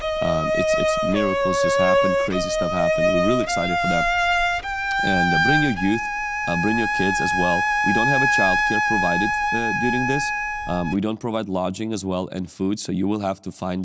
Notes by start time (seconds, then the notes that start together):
0.00 D#5
1.14 C#5
2.31 D#5
3.46 F5
4.62 G5
5.76 G#5